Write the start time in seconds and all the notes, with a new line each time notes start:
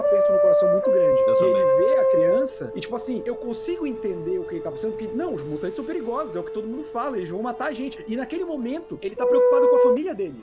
0.00 D5
0.83 C5
2.49 A4
9.17 B4